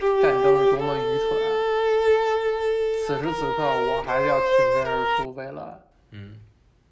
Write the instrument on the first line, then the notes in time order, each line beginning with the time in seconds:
violin
0.00 G4
0.79 A4
3.23 A#4
4.08 C5
4.84 A#4